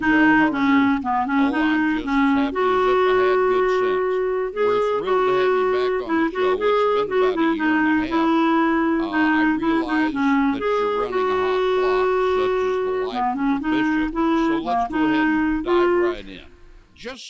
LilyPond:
\new Staff \with { instrumentName = "clarinet" } { \time 4/4 \tempo 4 = 119 dis'4 cis'4 b8 cis'8 dis'4 | cis'4 fis'2.~ | fis'4 gis'4 fis'2 | e'8 fis'8 gis'4 fis'8 e'8 dis'4 |
e'2 dis'4 e'8 dis'8 | cis'4 gis'4 fis'2~ | fis'2 b8 cis'8 dis'4 | e'4 ais8 dis'4. f'4 | }